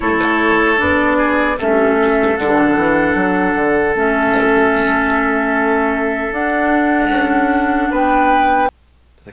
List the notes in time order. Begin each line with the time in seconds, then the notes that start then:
0.00 A3 E4 A4 C#5
0.77 B3 D4 D5
1.17 G#4
1.57 A3 C#4 A4 E5
2.36 D3 D4 F#5
2.76 E3
3.14 F#3
3.55 D3
3.95 A3 C#4 E5
6.30 D4 F#5
7.10 C#4
7.90 B3 B4 G5